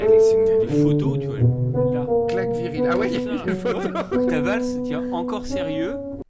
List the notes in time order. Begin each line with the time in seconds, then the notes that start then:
0.00 A3
0.69 D3
1.03 C#3
1.39 B2
1.73 B3
2.07 A#3
2.76 B3
3.44 F#3
4.12 B3
5.50 C#4